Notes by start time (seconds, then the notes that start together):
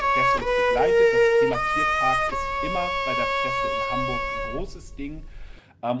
0.00 C#5
0.41 B4
0.78 A#4
1.54 D#5
2.30 C#5